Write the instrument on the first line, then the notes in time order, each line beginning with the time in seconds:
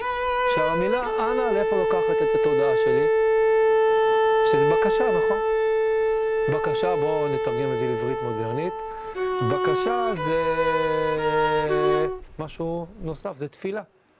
violin
0.00 B4
1.04 A4
9.14 F#4
10.16 B4
11.17 A#4
11.68 F#4